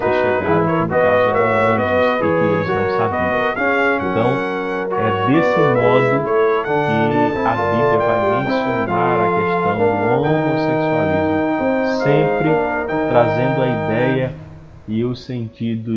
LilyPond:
<<
  \new Staff \with { instrumentName = "trumpet" } { \time 4/4 \tempo 4 = 135 b'4. cis''8 dis''4 e''4 | dis''4 cis''2 dis''4 | f''4 fis''2 cis''4 | d''4 e''4 cis''4 fis''4 |
a''2 g''2 | f''2. g''4~ | g''2. f''4~ | f''4 g''2. | }
  \new Staff \with { instrumentName = "horn" } { \time 4/4 fis'4 gis'8 ais'8 b'4 cis''4 | b'2 ais'4 b'8 ais'8 | gis'4 ais'2. | b'2 a'2~ |
a'4 d''2 c''8 ais'8 | a'2 ais'2~ | ais'2 c''2 | ais'1 | }
  \new Staff \with { instrumentName = "trombone" } { \time 4/4 dis'4 e'4 fis'2~ | fis'4 gis'4 fis'2 | cis'2. fis'4~ | fis'4 e'2 d'4~ |
d'8 e'8 f'2 e'4 | f'2 d'4 dis'4~ | dis'1 | d'4 dis'2. | }
  \new Staff \with { instrumentName = "tuba" } { \time 4/4 b4 e4 b4 ais4 | b4 e4 fis4 b4 | cis'4 fis2. | b8 a8 gis4 a4 d4 |
d'8 c'8 ais8 a8 ais8 g8 c'4 | f2 ais4 dis4~ | dis4 dis'4 c'4 gis4 | ais4 dis2. | }
>>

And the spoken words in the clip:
que chegaram, que no caso eram anjos e que eles não sabiam. Então, é desse modo que a Bíblia vai mencionar a questão do homossexualismo, sempre trazendo a ideia e o sentido